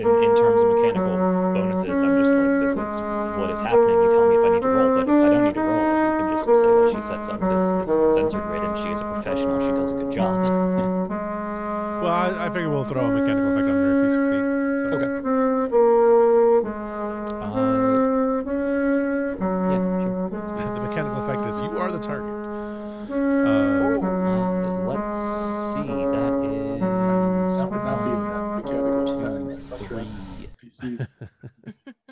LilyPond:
\new Staff \with { instrumentName = "bassoon" } { \time 4/4 \tempo 4 = 65 ais4 fis4 cis'4 gis4 | ais4 c'8 d'8 dis'4 ais8 gis8 | fis8 dis8 gis4 cis4 fis4 | gis2 cis'2~ |
cis'8 c'8 ais4 gis4 c'4 | cis'4 fis4 gis2~ | gis4 cis'4 fis4 gis4 | cis4 fis4 gis4 cis4 | }